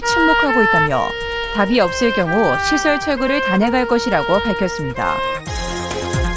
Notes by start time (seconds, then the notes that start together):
0.01 A#4
0.47 A4
0.89 A#4
1.80 C5
2.25 G4
3.16 C5
3.60 A#4
4.94 C5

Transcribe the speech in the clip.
침묵하고 있다며 답이 없을 경우 시설 철거를 단행할 것이라고 밝혔습니다.